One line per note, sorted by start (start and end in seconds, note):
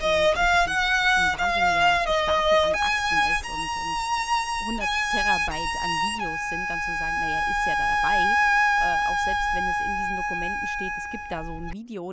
0.00 0.34 D#5
0.35 0.67 F5
0.67 1.36 F#5
1.38 2.05 F5
2.05 2.73 D#5
2.73 3.42 G#5
3.43 4.80 A#5
4.80 5.49 G#5
5.51 6.19 A#5
6.19 11.71 G#5